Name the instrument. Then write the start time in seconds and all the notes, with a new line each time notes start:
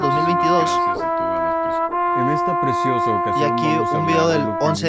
trombone
0.00 F4
0.98 E4
1.91 F4
4.31 E4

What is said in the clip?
2022. Gracias a todas las personas en esta preciosa ocasión. Y aquí un video del 11